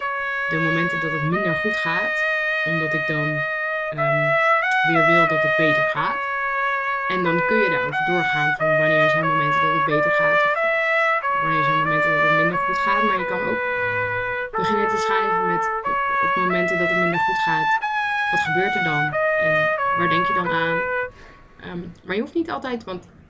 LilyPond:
\new Staff \with { instrumentName = "trumpet" } { \time 4/4 \tempo 4 = 91 cis''2 dis''2~ | dis''2 e''4 fis''8 e''8 | dis''4 cis''2 b'4 | fis''4 dis''4 cis''4 d''4 |
e''4 cis''4 d''4 cis''4 | b'2 a'2 | cis''4 e''4 a''4 gis''4 | fis''4 dis''4 cis''4 b'4 | }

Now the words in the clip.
de momenten dat het minder goed gaat. Omdat ik dan um, weer wil dat het beter gaat. En dan kun je daarover doorgaan van wanneer zijn momenten dat het beter gaat of, wanneer zijn momenten dat het minder goed gaat. Maar je kan ook beginnen te schrijven met op, momenten dat het minder goed gaat. Wat gebeurt er dan? En waar denk je dan aan? Um, maar je hoeft niet altijd, want